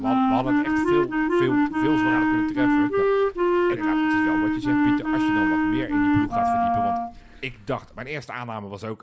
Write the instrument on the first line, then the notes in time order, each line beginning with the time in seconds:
clarinet
0.00 C4
0.43 D4
0.63 D#4
0.84 F4
1.08 D#4
1.28 F4
1.47 D4
1.70 D#4
2.52 D4
2.89 G4
3.35 F4
3.76 D#4
4.60 D4
5.00 D#4
5.86 D4
6.28 A#3